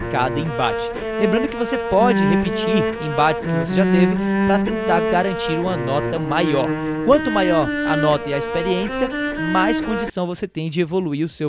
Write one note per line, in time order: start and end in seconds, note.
0.00 0.46 A#2
0.46 0.95 A#3
0.99 1.49 A3
1.49 1.97 A#3
1.97 2.45 G3
2.45 2.93 A3
2.93 3.42 A#3
3.44 3.67 E3
3.67 4.16 F#3
4.16 4.65 G3
4.69 5.18 A3
5.18 5.66 A#3
5.66 6.14 A#2
6.14 7.12 D#3
7.15 7.63 D#4
7.63 8.12 D4
8.13 8.87 A#3
8.87 9.10 C4
9.10 9.35 D4
9.35 9.83 D#4
9.83 10.07 A#3